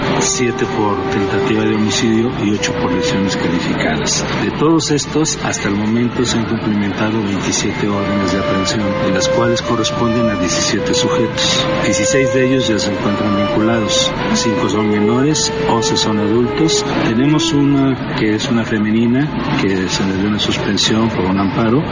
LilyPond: \new Staff \with { instrumentName = "violin" } { \time 4/4 \tempo 4 = 106 g'1~ | g'8 b'2 a'4.~ | a'1~ | a'2 d''4. c''8~ |
c''4 d''2 b'4 | c''2. d''4 | c''4 b'4 gis'4 a'4~ | a'4 gis'4 e'2 | }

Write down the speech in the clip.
7 por tentativa de homicidio y 8 por lesiones calificadas. De todos estos, hasta el momento se han cumplimentado 27 órdenes de aprehensión, de las cuales corresponden a 17 sujetos. 16 de ellos ya se encuentran vinculados, 5 son menores, 11 son adultos. Tenemos una que es una femenina que se le dio una suspensión por un amparo.